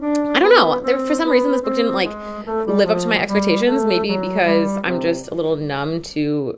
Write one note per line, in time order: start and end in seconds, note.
0.00 0.40 D4
0.40 0.81 B3
0.82 1.22 C4
1.22 1.62 B3
1.62 2.02 C4
2.03 2.43 G#3
2.45 2.66 A3
2.66 2.83 G3
2.83 3.23 F3
3.27 3.65 G3
3.65 4.05 A3
4.07 4.44 F#3
4.44 4.83 G3
4.83 5.23 C3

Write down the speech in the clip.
I don't know. There, for some reason, this book didn't like live up to my expectations. Maybe because I'm just a little numb to